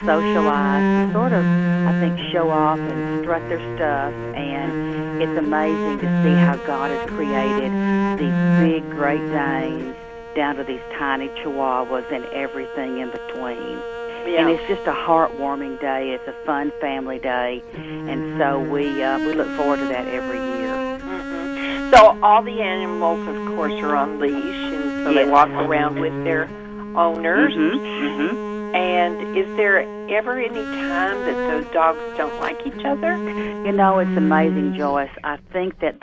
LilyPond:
\new Staff \with { instrumentName = "cello" } { \time 4/4 \tempo 4 = 55 gis8 g8 f4 dis4 ais,4 | dis4 gis8 f8 ais8 gis8 g8 f8 | dis4 ais2.~ | ais1~ |
ais16 dis4 dis'8 cis'8 c'4 cis'8.~ | cis'16 gis2 cis'4 cis8.~ | cis16 gis2.~ gis8. | cis'8 b8 ais4 gis4 fis4 | }